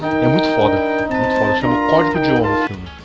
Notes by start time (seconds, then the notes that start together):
0.00 D#4 A#4 G5
0.58 D4
1.08 C4 C5 A5
1.61 D4 F4 A#4 A#5
2.14 D#4 G5
2.42 F4 A5